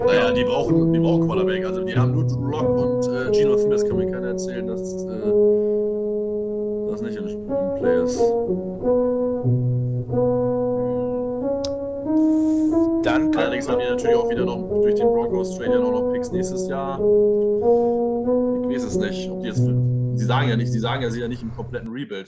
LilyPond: \new Staff \with { instrumentName = "tuba" } { \time 4/4 \tempo 4 = 92 b4 e4 fis4 b,4 | b4 gis4 fis2 | gis2.~ gis8 cis'8 | b8 ais8 fis8 b4 b,4 b8~ |
b4. cis'4 dis'4 e'8 | dis'8 cis'8 b8 ais8 fis8 gis8 ais8 fis8 | b4 fis4 gis4 ais4 | b4 fis4 b,2 | }